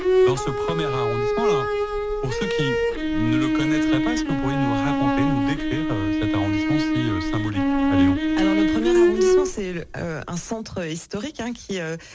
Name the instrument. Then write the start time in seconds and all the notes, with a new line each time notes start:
viola
0.00 F#4
0.35 G#4
2.29 A#4
2.95 D#4
4.25 C#4
5.57 D#4
7.53 C#4
8.16 D#4
8.83 F4
9.15 F#4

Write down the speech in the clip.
dans ce premier arrondissement. Alors, pour ceux qui ne le connaîtrait pas, est-ce que vous pourriez nous raconter, nous décrire euh, cet arrondissement si euh, symbolique à Lyon? Alors le premier arrondissement, c'est euh, un centre historique hein, qui